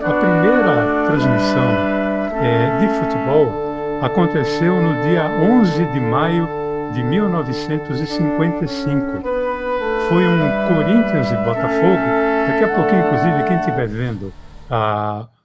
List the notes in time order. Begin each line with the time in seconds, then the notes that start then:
0.00 B3 D4 F#4 D5
0.59 A3
1.14 G3 B4 E5
2.29 A3 C#4 A4
3.44 D3 D4 F#5
8.07 D4
8.63 C#4
9.22 B3 B4
9.79 A3
10.36 G3 E5
11.54 A3 C#4 A4
12.67 D3 A3 F#5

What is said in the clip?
a primeira transmissão é, de futebol aconteceu no dia 11 de maio de 1955. Foi um Corinthians e Botafogo. Daqui a pouquinho, inclusive, quem estiver vendo, ah,